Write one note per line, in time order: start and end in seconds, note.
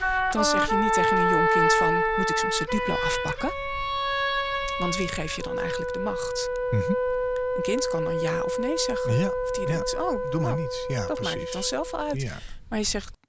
0.00 0.34 F#4
0.36 0.67 D4
0.67 2.67 A4
2.67 3.35 B4
3.37 5.39 C#5
5.39 12.13 B4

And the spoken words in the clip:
dan zeg je niet tegen een jong kind van: moet ik soms het Duplo afpakken? Want wie geeft je dan eigenlijk de macht? Mhm. Een kind kan dan ja of nee zeggen. Ja. Of die ja. denkt, oh, Doe maar nou, niets. Ja, dat precies. maakt het dan zelf wel uit. Ja. Maar je zegt,